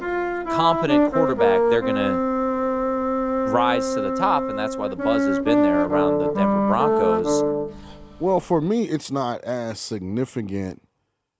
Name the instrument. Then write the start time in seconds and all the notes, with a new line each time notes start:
bassoon
0.00 F4
0.45 E4
0.87 D4
1.12 C4
1.37 A#3
1.79 C4
4.97 C#4
5.44 D4
5.87 D3
6.33 G3
6.77 A3
7.21 D3